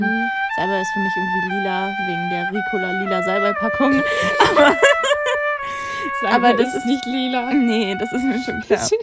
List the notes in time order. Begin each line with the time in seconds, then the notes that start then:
0.00 G5
0.49 A5
1.49 G5
2.54 F#5
3.05 E5
3.54 D5
4.55 E5
5.10 D5
5.58 C#5
6.60 F#5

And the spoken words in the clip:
Mhm. Salbei ist für mich irgendwie lila, wegen der Ricola lila Salbei-Packung. aber, aber das ist ist nicht lila. nee, das ist mir schon klar.